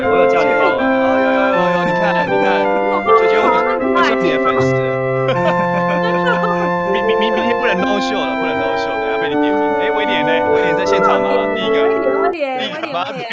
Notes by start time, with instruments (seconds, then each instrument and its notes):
0.00 tuba A3, trombone C4, horn C5, trumpet F5
0.37 trombone D4
0.76 tuba C4, trombone E4, trumpet G5
1.52 tuba F3, trombone F4, trumpet A5
1.88 trombone E4
2.27 tuba G3, trombone D4, horn B4, trumpet G5
2.64 trumpet F5
3.04 tuba A3, trombone A4, horn C5
3.41 tuba B3
3.79 tuba C4, trombone G4, trumpet E5
4.58 tuba C3
5.32 tuba F3, trombone F4, trumpet A5
6.85 tuba G3
7.01 tuba A3
7.44 tuba A#3
7.77 tuba C4, trumpet G5
8.17 trombone E4
8.36 horn A#4
8.56 tuba C#4
8.93 horn A4
9.30 tuba D4, trombone D4, trumpet F#5
9.68 tuba C#4
10.05 tuba B3, horn B4
10.45 tuba A3
10.84 tuba G3, trumpet E5
11.58 tuba A3, trombone C#4, horn A4
11.99 horn G4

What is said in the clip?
我有叫你报名啊！哦，有有有有有，你看你看， 你有报名吗？那你是你的粉丝。明明明明天不能 no show 了，不能 no show，等下被你点名。哎，威廉呢？威廉在现场吗？第一个。威廉，威廉，威廉，